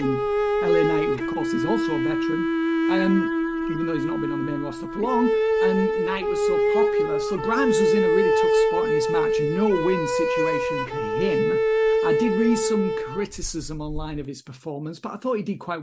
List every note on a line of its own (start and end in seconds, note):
0.00 1.18 G#4
1.19 5.01 E4
5.04 6.19 A4
6.19 7.36 G#4
7.36 9.69 A4
9.69 10.87 B4
10.89 13.24 A4